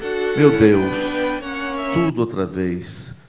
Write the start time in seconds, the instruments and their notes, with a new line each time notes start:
0.00 cello D4, viola F#4, violin A4 F#5
0.34 cello C#4, viola E4
0.71 cello B3, viola D4, violin B4 G5
1.39 cello A#3, viola C#4, violin C#5 F#5
1.77 violin E5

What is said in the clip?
Meu Deus, tudo outra vez,